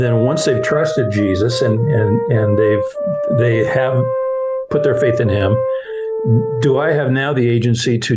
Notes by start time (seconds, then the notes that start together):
0.00 D#5
1.17 D5
1.49 C5
1.76 A#4
2.32 C5
2.94 D5
3.51 C5
4.69 D5
5.24 C5
5.85 A4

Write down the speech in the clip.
then once they've trusted Jesus and and and they've they have put their faith in him, do I have now the agency to